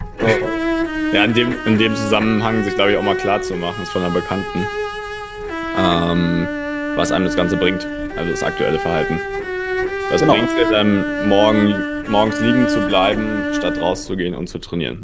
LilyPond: \new Staff \with { instrumentName = "cello" } { \time 4/4 \tempo 4 = 137 gis'8 fis'8 e'4 dis'4 e'8 dis'8 | cis'4 fis'2. | gis'1~ | gis'8 e'4 d'2~ d'8~ |
d'2~ d'8 g'4.~ | g'4. fis'4 g'4 e'8~ | e'8 d'2. cis'8 | d'4. cis'8 d'2 | }